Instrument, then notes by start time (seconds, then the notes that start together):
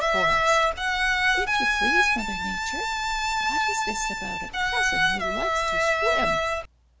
violin
0.00 E5
0.77 F#5
1.46 G#5
2.17 A5
4.53 F#5
5.19 E5